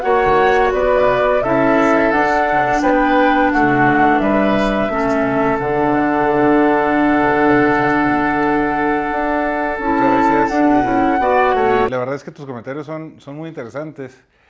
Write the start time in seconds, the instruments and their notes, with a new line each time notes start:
0.00 bassoon A#3, clarinet F#4, oboe C#5, flute F#5
0.72 bassoon B3, oboe B4, flute D5
1.43 bassoon C#4, clarinet E4, oboe A4, flute E5
2.11 bassoon D4, clarinet D4, flute F#5
2.81 bassoon B3, oboe B4, flute G5
3.52 bassoon A3, oboe F#4, flute F#5
4.18 bassoon G3, oboe B4, flute E5
4.89 bassoon A3, clarinet C#4, oboe A4
5.59 bassoon D3, clarinet D4, flute F#5
9.11 bassoon D4
9.79 bassoon C#4, clarinet E4, flute A5
10.47 bassoon D4, clarinet D4, flute F#5
10.82 bassoon C#4, clarinet E4
11.19 bassoon B3, clarinet F#4, oboe D5
11.53 bassoon A3, oboe C#5